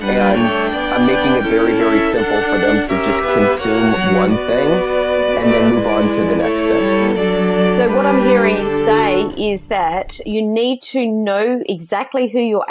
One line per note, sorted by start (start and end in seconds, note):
0.00 0.37 G3
0.00 1.43 D4
0.00 0.33 B4
0.00 0.18 F#5
0.19 1.79 G5
0.33 0.72 A3
0.33 0.69 C#5
0.72 1.41 B3
0.72 1.42 D5
1.41 2.13 C#4
1.41 2.14 E4
1.41 2.85 A4
1.79 2.15 E5
2.15 2.86 D4
2.15 2.87 D4
2.15 2.88 F#5
2.86 3.22 C#4
2.86 3.59 G4
2.86 3.22 A#4
2.86 3.58 E5
3.22 3.57 B3
3.22 3.58 B4
3.57 3.93 A#3
3.57 5.74 F#4
3.57 4.29 C#5
3.57 4.29 F#5
3.96 4.28 F#3
4.28 5.35 B3
4.28 6.43 B4
4.28 6.41 D5
5.38 5.74 A3
5.74 6.40 G#3
5.74 7.17 E4
6.40 6.76 A3
6.40 7.85 A4
6.40 7.12 C#5
6.80 7.15 G3
7.15 7.85 F#3
7.15 9.32 D4
7.15 7.87 D5
7.85 8.57 G3
7.85 8.94 G4
7.85 8.58 B4
8.58 9.30 D3
8.58 9.29 A4
8.95 9.31 F#4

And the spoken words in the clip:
And I'm making it very, very simple for them to just consume one thing mm-hmm. and then move on to the next thing. Mm. So what I'm hearing you say is that you need to know exactly who your